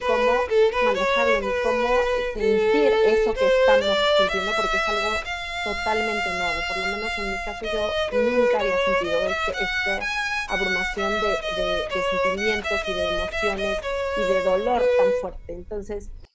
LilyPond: \new Staff \with { instrumentName = "violin" } { \time 4/4 \tempo 4 = 126 b'4 a'8 b'8 cis''4 b'4~ | b'4 a'2 c''4 | d''4 e''2 f''4~ | f''1 |
dis''4 b'4 cis''4 dis''8 e''8 | fis''4 gis''4 fis''4 e''4 | dis''4 cis''4 fis''8 e''8 dis''4 | e''8 dis''8 cis''2 b'4 | }